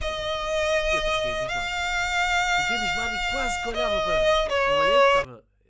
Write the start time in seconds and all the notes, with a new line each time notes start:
0.01 D#5
1.48 F5
3.74 D#5
4.49 C#5